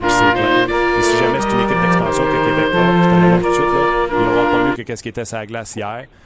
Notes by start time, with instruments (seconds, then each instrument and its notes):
0.00 cello A#2, viola D4, saxophone F4, oboe A#4
0.35 viola D#4, oboe C5
0.66 cello A#3, viola F4, saxophone A#4, oboe D5
1.01 cello A3
1.37 cello G3, viola G4, oboe D#5
1.67 oboe D5
1.73 cello F3
2.03 cello D#3, oboe C5
2.71 cello F3, viola F4, saxophone A4
3.40 cello A#3, saxophone A#4, oboe D5
4.08 viola D4, saxophone F4, oboe A#4